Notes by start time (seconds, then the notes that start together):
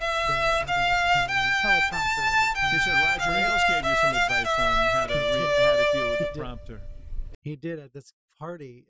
0.00 E5
0.67 F5
1.28 G5
1.92 A5
2.54 G5
3.19 F5
3.83 E5
4.13 F5
4.28 G5
4.44 E5
5.08 D5